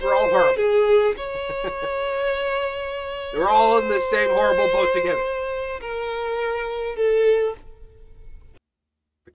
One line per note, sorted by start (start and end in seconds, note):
0.00 0.56 C5
0.56 1.15 G#4
1.16 3.47 C#5
3.47 5.80 C5
5.80 6.96 A#4
6.96 7.54 A4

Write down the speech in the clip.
we're all horrible. They're all in the same horrible boat together. But